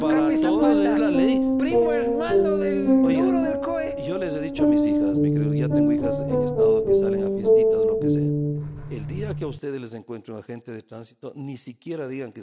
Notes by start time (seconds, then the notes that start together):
0.00 D#4
0.58 D4
1.12 C4
1.71 A#3
2.29 G3
2.85 C4
3.42 C#4
4.58 D4
5.12 D3
5.69 D4
6.01 C#4
6.30 B3
6.55 A3
6.85 G3
7.43 A3
8.00 D3